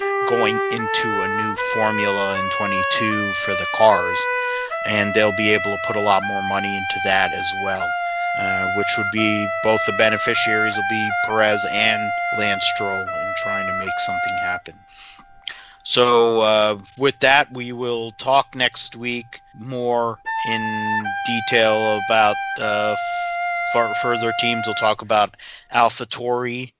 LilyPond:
\new Staff \with { instrumentName = "trumpet" } { \time 4/4 \tempo 4 = 77 g'4 a'4 b'4 cis''4 | d''4 b'4 e''2 | g''2 f''4.~ f''16 e''16~ | e''4~ e''16 f''8 g''8 f''16 g''16 f''4~ f''16~ |
f''8. e''4 f''4 g''4~ g''16~ | g''1~ | g''2 a''4 g''4~ | g''4 f''2. | }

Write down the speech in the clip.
going into a new formula in 22 for the cars and they'll be able to put a lot more money into that as well uh, which would be both the beneficiaries will be Perez and Lance Stroll in trying to make something happen. So uh, with that, we will talk next week more in detail about uh, for further teams. We'll talk about AlphaTauri.